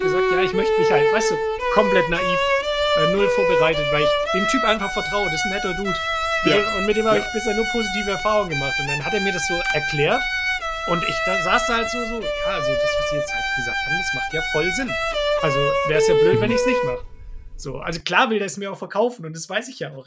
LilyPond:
\new Staff \with { instrumentName = "violin" } { \time 4/4 \tempo 4 = 113 fis'4 a'2 b'4 | cis''4 d''4 b'4 d''4 | e''4 fis''2 e''4~ | e''4 fis''2. |
g''8. a''16 g''2 fis''4 | e''2. d''4~ | d''4 g''2 fis''4 | e''8 d''8 cis''4 a'4 b'4 | }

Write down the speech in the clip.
gesagt, ja, ich möchte mich halt, weißt du, komplett naiv, äh, null vorbereitet, weil ich dem Typ einfach vertraue. Das ist ein netter Dude. Ja. Und mit dem habe ja. ich bisher nur positive Erfahrungen gemacht. Und dann hat er mir das so erklärt. Und ich da, saß da halt so, so, ja, also das, was sie jetzt halt gesagt haben, das macht ja voll Sinn. Also wäre es ja blöd, mhm. wenn ich es nicht mache. So, also klar will der es mir auch verkaufen und das weiß ich ja auch,